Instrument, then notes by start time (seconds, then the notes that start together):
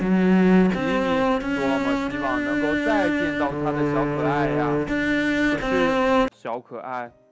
cello
0.00 F#3
0.74 C4
1.41 C#4
2.10 D4
3.49 D3
4.87 D4
5.61 C4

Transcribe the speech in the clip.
吉米多么希望能够再见到他的小可爱呀！可是小可爱